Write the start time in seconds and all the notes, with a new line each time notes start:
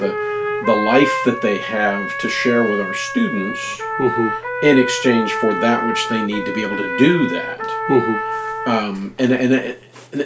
0.00 G#4
0.63 C5
1.26 C#5
3.79 A4
4.43 B4
5.04 A4
6.31 B4
7.58 A4